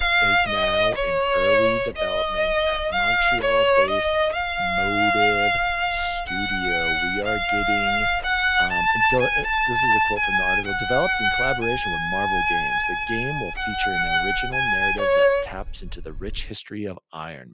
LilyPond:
\new Staff \with { instrumentName = "violin" } { \time 4/4 \tempo 4 = 124 f''4 dis''4 cis''2 | dis''2 f''4 cis''4 | dis''4 f''2.~ | f''4 fis''2 f''4~ |
f''4 fis''4 a''4 gis''8 a''8~ | a''4 gis''4 fis''2 | gis''1 | fis''2 gis''4 cis''4 | }